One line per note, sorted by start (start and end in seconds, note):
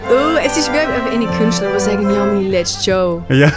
0.00 0.40 A3
0.00 0.41 C4
0.00 0.43 C5
0.00 0.41 F5
0.41 0.83 B3
0.41 0.82 D4
0.41 1.23 G4
0.41 0.62 G5
0.63 0.81 F5
0.81 1.63 C4
0.81 1.22 C4
0.81 1.21 E5
1.22 1.62 F3
1.22 1.62 A4
1.22 2.01 D5
1.62 2.04 G3
1.62 2.02 B3
1.62 1.82 G4
1.82 2.02 F4
2.01 2.44 C3
2.01 2.42 G3
2.01 2.42 E4
2.01 2.41 C5